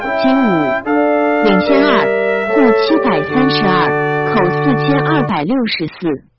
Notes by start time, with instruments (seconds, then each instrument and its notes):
0.00 tuba C#4, trombone E4, horn E5, trumpet G5
0.84 tuba D4, trombone A4, horn D5, trumpet F5
1.65 tuba G3, trombone A#4, trumpet E5
2.46 tuba A3, trombone A4, horn C#5
2.87 trombone G4, trumpet D5
3.27 tuba D3, trombone F#4, horn A4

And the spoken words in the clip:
金武领先二户七百三十二，口四千二百六十四。